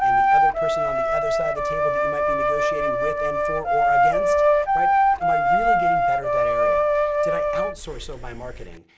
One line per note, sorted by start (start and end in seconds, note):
0.00 0.52 G5
0.53 1.55 E5
1.55 3.62 D5
3.63 4.12 F5
4.12 4.64 D5
4.65 5.17 G5
5.19 6.22 F5
6.22 7.78 D5